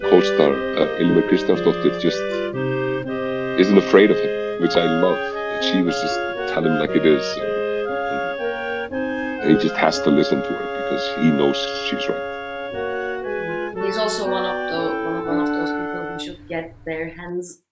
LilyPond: <<
  \new Staff \with { instrumentName = "clarinet" } { \time 4/4 \tempo 4 = 118 d''4 dis''2 d''4~ | d''4 c''4 dis''2~ | dis''4 f''4 g''8 gis''4 f''8~ | f''8 fis''8 f''8 dis''2 f''8~ |
f''8 g''4 gis''4 fis''8 f''4~ | f''1~ | f''4 fis''4 gis''4 a''4 | g''2 fis''2 | }
  \new Staff \with { instrumentName = "clarinet" } { \time 4/4 b'4 c''2. | b'4 g'4 c''2~ | c''4 cis''4. dis''4 cis''8~ | cis''4 c''8 cis''4 c''4 cis''8~ |
cis''4. c''2 cis''8~ | cis''1~ | cis''2 b'4 a'4 | d''4 a'2. | }
  \new Staff \with { instrumentName = "clarinet" } { \time 4/4 g'2 dis'4 gis'4 | g'8 f'8 dis'4 g'2 | gis'1~ | gis'8 fis'8 gis'8 ais'4 gis'4.~ |
gis'8 ais'4 dis'4 gis'4.~ | gis'1~ | gis'4 fis'4. f'8 fis'4~ | fis'4 e'4 d'2 | }
  \new Staff \with { instrumentName = "tuba" } { \time 4/4 g4 c'8 ais8 gis8 g8 f4 | g4 c4 c'2 | gis4 cis'2 c'8 cis'8 | f'8 ais8 gis8 fis4 gis4 cis'8~ |
cis'8 ais4 c'4 gis4 cis'8~ | cis'1~ | cis'4 ais4 gis4 fis4 | b4 cis'4 d'2 | }
>>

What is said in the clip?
co-star, uh, Ilmur Kristjánsdóttir, just isn't afraid of him, which I love. That she was just tell him like it is, and and and he just has to listen to her because he knows she's right. Mm. He's also one of the one of one of those people who should get their hands